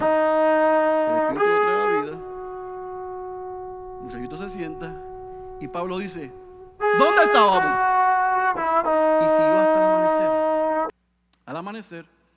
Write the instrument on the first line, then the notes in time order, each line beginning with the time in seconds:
trombone
0.00 D#4
1.36 G#4
2.04 F#4
6.80 G#4
7.53 F#4
8.56 E4
8.85 D#4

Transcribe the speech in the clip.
El Espíritu lo trae a la vida. Muchachito se sienta y Pablo dice, ¿dónde estábamos? Y siguió hasta el amanecer. Al amanecer,